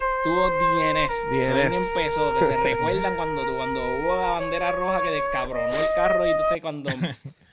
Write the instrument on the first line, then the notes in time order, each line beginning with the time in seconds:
flute
0.00 C5
1.08 A#4
4.38 C#5
5.50 D#5